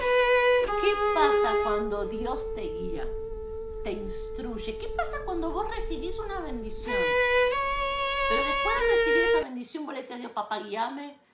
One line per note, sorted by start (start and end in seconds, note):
0.00 0.64 B4
0.67 1.93 G#4
1.93 6.88 A4
6.88 7.51 B4
7.52 8.79 C#5
8.79 9.43 A#4